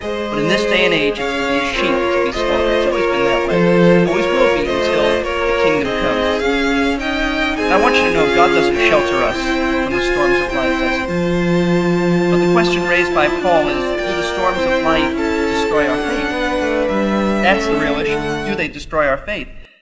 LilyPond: <<
  \new Staff \with { instrumentName = "violin" } { \time 4/4 \tempo 4 = 103 dis''2 f''4 cis''4 | dis''4 cis''4 c''4 cis''4 | dis''4 cis''4 dis''4 f''4 | g''4 gis''4 f''4 g''4~ |
g''4 gis''4 g''4 a''4~ | a''1 | g''2 a''4 fis''4~ | fis''4 e''2 fis''4 | }
  \new Staff \with { instrumentName = "violin" } { \time 4/4 c''2 cis''4 f'4 | c''4 ais'4 a'4 ais'4 | c''4 ais'4 gis'2 | dis''4 gis'2 cis''4 |
c''1~ | c''2. d''4~ | d''4 c''8 ais'8 a'2 | b'2 a'2 | }
  \new Staff \with { instrumentName = "viola" } { \time 4/4 gis'2. ais'4 | f'1~ | f'2 dis'4 cis'4 | dis'2 f'2 |
e'4 f'4 e'4 f'4~ | f'1~ | f'4 e'2 d'4~ | d'2 cis'4 a4 | }
  \new Staff \with { instrumentName = "cello" } { \time 4/4 gis2 cis'4 c'8 ais8 | a4 ais4 f4 ais4 | a4 ais4 c'4 cis'4~ | cis'4 c'4 cis'4 a8 ais8 |
c'4 f'4 c'4 f4~ | f2 f'8 e'8 d'8 c'8 | ais4 c'4 cis'4 d'8 cis'8 | b8 a8 g4 a4 d4 | }
>>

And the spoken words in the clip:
but in this day and age, it's to be a sheep to be slaughtered. It's always been that way. It always will be until the kingdom comes. Now, I want you to know God doesn't shelter us from the storms of life, does He? But the question raised by Paul is do the storms of life destroy our faith? That's the real issue. Do they destroy our faith?